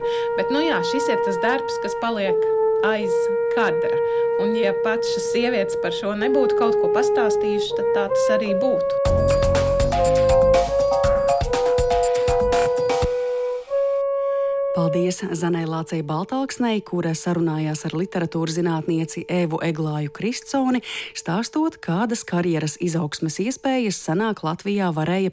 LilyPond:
\new Staff \with { instrumentName = "horn" } { \time 4/4 \tempo 4 = 80 ais'2. a'4 | ais'1~ | ais'16 gis'2 ais'8 c''8 cis''8.~ | cis''4~ cis''16 c''4 cis''4 b'8.~ |
b'2~ b'16 cis''4.~ cis''16~ | cis''16 a'2.~ a'8.~ | a'1~ | a'1 | }